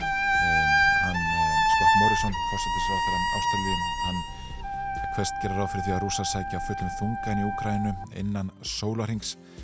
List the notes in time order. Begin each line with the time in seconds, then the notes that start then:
0.00 G5
1.14 A5
2.32 A#5
4.62 G5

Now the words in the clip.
Um, hann, um, Scott Morrison fórsetisráð þeirra ástraljum hann hvest gera ráð fyrir því að rúsa sækja fullum þunga inn í Úkrænu innan sólarhings